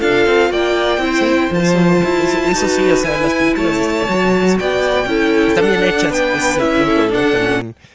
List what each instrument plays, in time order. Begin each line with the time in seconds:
0.00 cello D4, viola F4, violin A4 F5
0.26 cello C4
0.49 cello A#3, violin D5 G5
0.97 cello C4, viola E4, violin C5
1.50 cello F3, viola F4, violin A5
2.04 cello E4
2.52 cello D#4, viola F#4, violin B4
3.03 viola E4, cello E4, violin G#5
3.55 cello A3, violin C#5 A5
4.08 cello F#3, viola F#4
4.58 cello B3, violin D5 G5
5.05 cello C#4, viola E4, violin A4
5.58 viola D4, cello D4, violin F#5
6.09 cello B3, violin B4 G5
6.59 cello C#4, viola E4, violin E5
6.85 violin A4
7.09 cello D4, viola D4, violin F#5
7.37 viola C#4